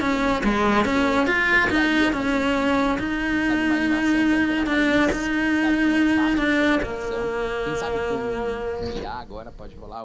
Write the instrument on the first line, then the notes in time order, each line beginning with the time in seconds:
cello
0.00 C#4
0.43 G#3
0.85 C#4
1.26 F4
1.70 D#4
2.13 C#4
2.99 D#4
4.66 D4
5.12 D#4
6.37 D4
6.83 A#3